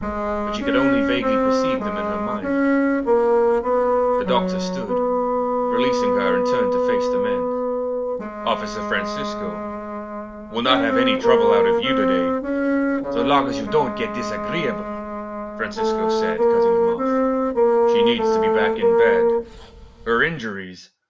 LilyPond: \new Staff \with { instrumentName = "bassoon" } { \time 4/4 \tempo 4 = 99 gis4 cis'4 c'4 gis4 | cis'4 ais4 b4 fis4 | b1~ | b4. gis2~ gis8~ |
gis4. cis'8 c'8 ais4 c'8~ | c'8 cis'4 cis4 gis4.~ | gis2 a4 ais4 | c'4 ais4 a4 ais4 | }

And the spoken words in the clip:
but she could only vaguely perceive them in her mind. The doctor stood, releasing her and turned to face the men. Officer Francisco, we'll not have any trouble out of you today, so long as you don't get disagreeable, Francisco said, cutting him off. She needs to be back in bed. Her injuries